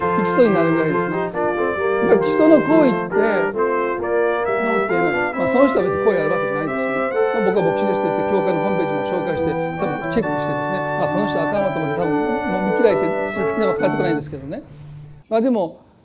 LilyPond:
<<
  \new Staff \with { instrumentName = "trumpet" } { \time 4/4 \tempo 4 = 135 c''2. d''4~ | d''4 c''2 ais'4 | c''4 d''4 e''4 f''4 | e''4 d''2 e''4 |
fis''4 g''2.~ | g''2. a''4~ | a''2 g''4 fis''4~ | fis''4 e''2 fis''4 | }
  \new Staff \with { instrumentName = "horn" } { \time 4/4 a'4 g'8 ais'8 a'8 g'8 f'4 | g'2 f'4 g'4 | f'2 g'4 f'4 | c''4 b'2 c''4~ |
c''4 b'2.~ | b'2 d''8 cis''8 d''4~ | d''2~ d''8 a'4. | b'2 a'2 | }
  \new Staff \with { instrumentName = "trombone" } { \time 4/4 f'4 g'4 f'8 dis'8 d'8 c'8 | ais2 a4 d'4 | c'4 ais2 c'8 d'8 | e'8 f'8 g'2. |
a'4 d'2.~ | d'4 b4 fis'8 e'8 fis'4~ | fis'2 e'4 d'4~ | d'2 cis'4 a4 | }
  \new Staff \with { instrumentName = "tuba" } { \time 4/4 f4 e4 f4 ais8 a8 | g8 f8 dis4 f4 g4 | a4 ais4 g4 a8 b8 | c'4 g2 c'4 |
a4 g2.~ | g4 e4 b8 e8 d4~ | d4 d'4 cis'4 d'8 cis'8 | b8 a8 g4 a4 d4 | }
>>